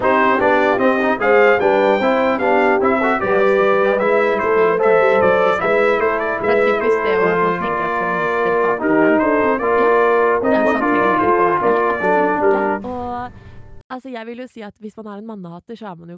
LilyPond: <<
  \new Staff \with { instrumentName = "trumpet" } { \time 4/4 \tempo 4 = 150 c''4 d''4 dis''4 f''4 | g''2 f''4 e''4 | d''2 e''4 c''4 | e''4 d''4 e''4 c''8 d''8 |
e''4 c''2 d''4~ | d''2 ais'4 c''4 | d''2 dis''4 d''4 | c''4 d''2 ais'4 | }
  \new Staff \with { instrumentName = "horn" } { \time 4/4 g'2. c''4 | b'4 c''4 g'4. a'8 | b'2. a'8. b'16 | c''2 b'4 a'4 |
b'4 a'2 ais'4~ | ais'2 g'4 a'4 | ais'2~ ais'8 a'8 ais'4 | a'4 ais'4 a'4 g'4 | }
  \new Staff \with { instrumentName = "trombone" } { \time 4/4 dis'4 d'4 c'8 dis'8 gis'4 | d'4 e'4 d'4 e'8 fis'8 | g'2 e'2 | a'2 e'2~ |
e'2 f'2~ | f'2 dis'2 | f'2 dis'4 f'4~ | f'2 d'2 | }
  \new Staff \with { instrumentName = "tuba" } { \time 4/4 c'4 b4 c'4 gis4 | g4 c'4 b4 c'4 | g2 gis4 a4~ | a8 g8 fis4 gis4 a4 |
gis4 a4 f4 ais4~ | ais2 dis'4 d'8 c'8 | ais2 c'4 d'8 dis'8 | f'4 ais4 fis4 g4 | }
>>